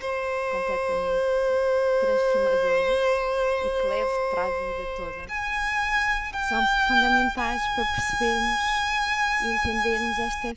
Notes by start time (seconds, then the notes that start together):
0.00 C5
5.28 G#5
6.32 G5
7.37 G#5